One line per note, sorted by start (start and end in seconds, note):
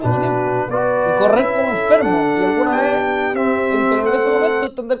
0.00 0.67 B2
0.00 0.68 D4
0.00 0.67 F#4
0.00 0.70 B4
0.67 1.34 B3
0.67 1.34 F#4
0.67 1.70 B4
0.67 1.36 D5
1.34 2.01 C#4
1.34 2.01 E4
1.34 2.01 E5
1.70 2.70 A4
2.01 3.35 D4
2.01 2.69 D4
2.01 2.67 F#5
2.69 3.33 B3
2.69 4.03 G4
2.69 3.35 G5
3.33 4.00 C4
3.33 4.67 C4
3.33 4.02 E5
4.01 4.67 A3
4.01 4.67 A4
4.01 4.67 F#5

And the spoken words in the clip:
mismo tiempo. Y correr como enfermo. Y alguna vez, entre en ese momento, entender